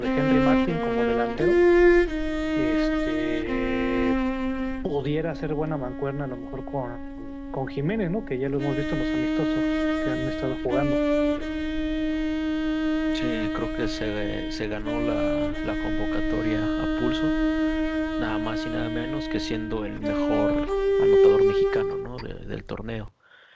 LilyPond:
\new Staff \with { instrumentName = "viola" } { \time 4/4 \tempo 4 = 87 c'4 ais4 f'4 dis'4~ | dis'4 c'2 cis'4~ | cis'1~ | cis'8 dis'2. d'8~ |
d'8 dis'2.~ dis'8~ | dis'4. d'4 dis'4.~ | dis'1~ | dis'4 d'4 g'2 | }